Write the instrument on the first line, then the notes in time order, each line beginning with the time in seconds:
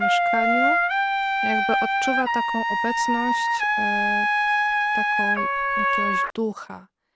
trumpet
0.00 F5
0.89 G5
2.25 A#5
3.59 G#5
5.36 C#5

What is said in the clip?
mieszkaniu. Jakby odczuwa taką obecność, e, taką jakiegoś ducha